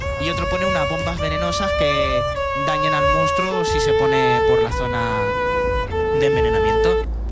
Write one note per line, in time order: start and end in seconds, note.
0.00 1.16 C#5
1.18 2.35 D5
2.35 3.50 C#5
3.50 4.68 A4
4.69 5.87 B4
5.90 7.04 A4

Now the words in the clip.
Y otro pone unas bombas venenosas que dañen al monstruo si se pone por la zona de envenenamiento.